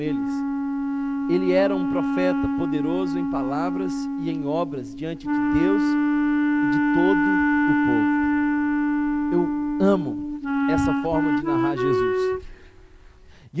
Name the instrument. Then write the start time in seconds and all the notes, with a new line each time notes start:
clarinet
0.00 C#4
5.22 D4
10.41 C#4
11.09 D4
11.42 E4
11.73 F#4